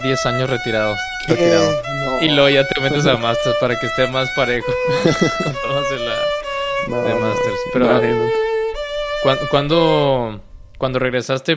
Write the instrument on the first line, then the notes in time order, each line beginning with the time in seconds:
violin
0.00 E5
0.44 F#5
1.34 D5
1.83 E5
2.27 F#5
3.20 D5
3.70 E5
4.12 F#5
4.60 B4
5.06 E5
5.53 C#5
5.96 D5
6.43 C#5
6.88 B4
7.83 A4
8.74 D5
9.69 C5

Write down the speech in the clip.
10 años retirados. Retirado. Y luego ya te metes a Masters para que esté más parejo con todos de la de Masters. Pero, Imagínate. ¿cuándo, cuando regresaste,